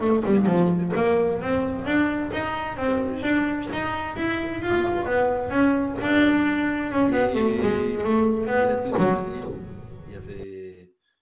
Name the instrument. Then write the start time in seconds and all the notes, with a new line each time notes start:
double bass
0.00 A3
0.25 G3
0.46 F3
0.95 A#3
1.41 C4
1.85 D4
2.32 D#4
2.76 C4
3.22 D4
3.72 D#4
4.16 E4
4.61 F4
5.05 B3
5.49 C#4
6.01 D4
6.92 C#4
7.12 B3
7.34 A3
7.61 G#3
8.03 A3
8.46 B3
8.98 F#3